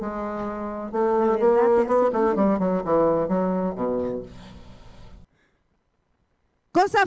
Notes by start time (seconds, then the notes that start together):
0.00 G#3
0.91 A3
1.39 A#3
1.87 B3
2.12 A3
2.35 G3
2.59 F#3
2.84 E3
3.28 F#3
3.75 B2